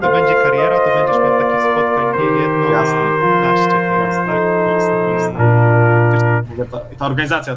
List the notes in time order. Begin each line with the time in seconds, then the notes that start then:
0.00 A3 F4 C5 F5
0.56 D#5
1.07 A#3 D5
1.60 A#4
2.12 D#3 G4 C5
3.20 F3 F4
4.26 D#4 A4
5.37 A#2 D4 F4 A#4